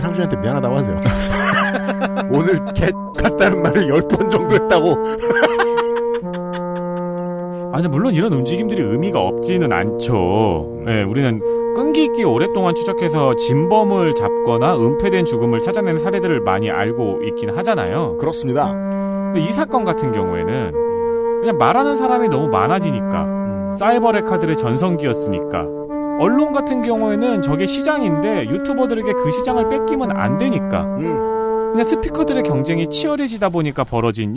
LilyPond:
\new Staff \with { instrumentName = "bassoon" } { \time 4/4 \tempo 4 = 58 g2. d4 | a4 ais4 f2 | ais,2. ais4~ | ais1~ |
ais2 g4 a4 | ais4 a4 g4 a4 | d4 d'4 cis'4 d'8 cis'8 | b8 a8 g4 a4 d4 | }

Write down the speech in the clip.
상준이한테 미안하다고 하세요. 오늘 개 같다는 말을 열번 정도 했다고. 아니, 물론 이런 움직임들이 의미가 없지는 않죠. 예, 우리는 끈기 있게 오랫동안 추적해서 진범을 잡거나 은폐된 죽음을 찾아내는 사례들을 많이 알고 있긴 하잖아요. 그렇습니다. 근데 이 사건 같은 경우에는 그냥 말하는 사람이 너무 많아지니까 음. 사이버 레카들의 전성기였으니까 언론 같은 경우에는 저게 시장인데 유튜버들에게 그 시장을 뺏기면 안 되니까 음. 그냥 스피커들의 경쟁이 치열해지다 보니까 벌어진